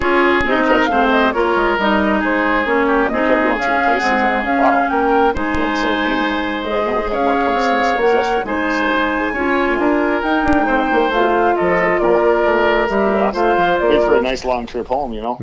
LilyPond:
<<
  \new Staff \with { instrumentName = "flute" } { \time 4/4 \tempo 4 = 135 cis''4 dis''4 f''8 dis''8 cis''4 | dis''4 c''4 cis''4 dis''4 | f''4 fis''4 f''4 g''4 | gis''2. dis''4 |
f''2 fis''4 gis''4~ | gis''2. g''4~ | g''4 f''4 dis''4 d''4~ | d''4 e''4 f''4 d''4 | }
  \new Staff \with { instrumentName = "oboe" } { \time 4/4 gis'4. ais'8 c''4 ais'4~ | ais'4 gis'4. g'8 gis'4~ | gis'2. ais'4 | c''1 |
cis''2. c''4~ | c''4 cis''4 ais'2 | c''2 a'4 ais'4~ | ais'2 c''4. ais'8 | }
  \new Staff \with { instrumentName = "clarinet" } { \time 4/4 f'4 dis'4 c'4 f'4 | dis'2 cis'4 dis'4 | cis'4 gis4 cis'2 | dis'2. gis'4~ |
gis'2 ais'4 dis'4~ | dis'4 f'2 dis'4~ | dis'4 f'2.~ | f'4 g'4 f'2 | }
  \new Staff \with { instrumentName = "bassoon" } { \time 4/4 cis'4 c'4 a4 ais8 gis8 | g4 gis4 ais4 c'4 | cis'4 c'4 cis'4 ais4 | gis1 |
cis'4 c'4 ais4 gis4~ | gis4 cis'4 d'4 dis'8 d'8 | c'8 ais8 a4 f4 ais4 | a4 g4 a8 f8 ais4 | }
>>